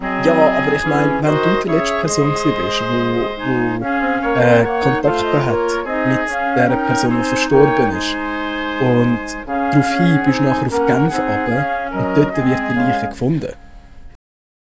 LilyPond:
<<
  \new Staff \with { instrumentName = "flute" } { \time 4/4 \tempo 4 = 146 dis''2 gis'4 dis''4 | e''4 dis''2.~ | dis''16 gis''4 f''2 fis''8.~ | fis''16 f''8 dis''8 cis''4 dis''4 f''8.~ |
f''16 g''4 gis''4 g''4 gis''8.~ | gis''2. f''4~ | f''8 fis''8 gis''4 fis''2 | f''4 dis''2 f''4 | }
  \new Staff \with { instrumentName = "oboe" } { \time 4/4 gis'2. c''4 | cis''4 c''2.~ | c''4~ c''16 gis'4 cis''8 c''8 cis''8.~ | cis''16 c''4 ais'4 gis'4.~ gis'16~ |
gis'16 ais'4 c''4 cis''4 c''8.~ | c''2. gis'4~ | gis'2 ais'4 gis'4~ | gis'4 ais'4 gis'2 | }
  \new Staff \with { instrumentName = "clarinet" } { \time 4/4 c'2 cis'4 fis'4 | gis'1~ | gis'16 dis'4 cis'4. c'8 ais8 dis'16~ | dis'16 f'2 dis'4 cis'8.~ |
cis'16 dis'2.~ dis'8.~ | dis'2. cis'4~ | cis'4 dis'4 cis'4 dis'4 | cis'2 c'4 gis4 | }
  \new Staff \with { instrumentName = "bassoon" } { \time 4/4 fis2 e4 dis4 | cis4 gis2.~ | gis4~ gis16 cis'8 c'8 ais4.~ ais16~ | ais16 a4 ais4 c'4 cis'8.~ |
cis'4~ cis'16 c'4 ais4 gis8.~ | gis2. cis4 | cis'4 c'4 ais4 c'4 | cis'4 fis4 gis4 cis4 | }
>>